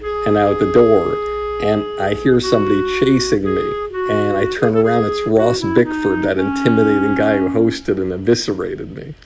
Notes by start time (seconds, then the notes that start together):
0.00 G#4
2.39 F#4
3.42 G#4
3.90 F#4
4.58 G#4
4.72 A4
4.82 G#4
5.36 F#4
5.58 E4
5.82 D#4
6.34 C#4